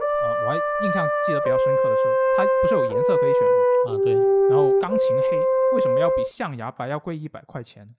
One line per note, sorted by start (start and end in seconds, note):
0.00 1.44 D5
1.44 2.89 C5
2.91 3.88 B4
3.88 4.85 G4
4.88 6.31 C5